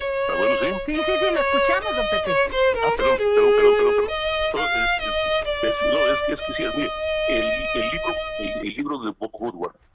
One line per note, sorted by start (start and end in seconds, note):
0.00 0.90 C#5
0.93 1.35 D#5
1.35 1.80 C#5
1.82 2.25 D#5
2.25 2.48 C#5
2.52 2.74 C5
2.74 2.97 A#4
2.98 3.18 C5
3.18 4.08 G#4
4.08 4.53 D#5
4.56 4.99 F5
4.99 5.44 D#5
5.44 6.35 D5
6.39 8.63 D#5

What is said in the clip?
Ah, bueno, sí. sí, sí, sí, lo escuchamos, don Pepe. Ah, perdón, perdón, perdón, perdón, perdón. No, es, es, no, es, que- es que sí, mire, el, el libro el, el libro de Bob Woodward